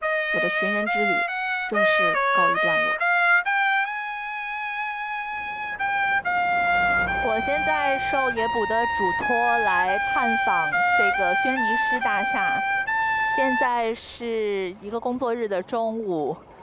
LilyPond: \new Staff \with { instrumentName = "trumpet" } { \time 4/4 \tempo 4 = 140 dis''2 f''4 fis''4 | dis''4 cis''4 dis''4 f''4 | g''4 gis''2.~ | gis''4. g''4 f''4.~ |
f''8 g''2. ais''8~ | ais''4. gis''4. g''4~ | g''4 f''4 g''4 a''4 | g''2 a''2 | }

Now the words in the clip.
我的寻人之旅正式告一段落。我现在受野捕的嘱托来探访这个轩尼诗大厦。现在是一个工作日的中午，